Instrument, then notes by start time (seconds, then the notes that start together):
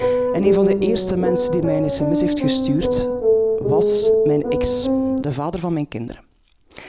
tuba
0.00 B3
0.42 G3
0.79 F#3
1.22 B3
1.62 C#4
1.99 D4
2.39 C4
2.81 B3
3.21 A3
3.63 G#3
4.01 A3
4.43 B3
4.82 C4